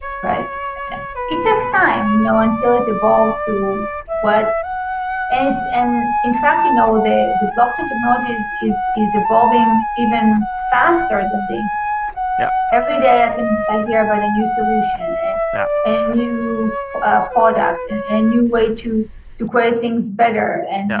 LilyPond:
\new Staff \with { instrumentName = "flute" } { \time 4/4 \tempo 4 = 104 cis''2 b'4 cis''4 | d''2. e''4 | fis''2 gis''4 a''4 | fis''4 gis''2 fis''8 gis''8 |
a''4 gis''4 fis''2 | gis''4 fis''4 e''4 dis''4 | gis''4 fis''4 e''4 d''4 | cis''2 b'4 cis''4 | }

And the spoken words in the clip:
right? It takes time, you know, until it evolves to what and it's and in fact, you know, the, the blockchain technology is, is is evolving even faster than the internet. Yeah. Every day I can I hear about a new solution and Yeah. a new uh, product and a new way to to create things better and Yeah.